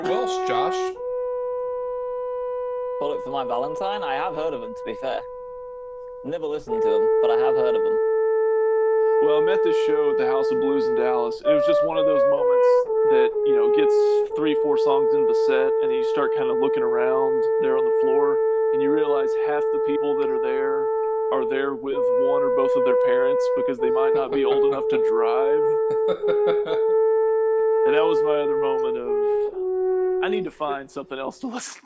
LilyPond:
\new Staff \with { instrumentName = "horn" } { \time 4/4 \tempo 4 = 63 fis'4 b'2.~ | b'2. a'4~ | a'1 | d''8 cis''8 b'8 a'8 gis'4 a'4~ |
a'1~ | a'2. b'4~ | b'4 a'8 gis'8 a'4. gis'8 | a'2~ a'8 gis'8 fis'4 | }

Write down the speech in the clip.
Welsh, Josh. Bullet for my Valentine. I have heard of them. To be fair, never listened to them, but I have heard of them. Well, I met this show at the House of Blues in Dallas, and it was just one of those moments that you know gets three, four songs into the set, and then you start kind of looking around there on the floor, and you realize half the people that are there are there with one or both of their parents because they might not be old enough to drive. And that was my other moment of I need to find something else to listen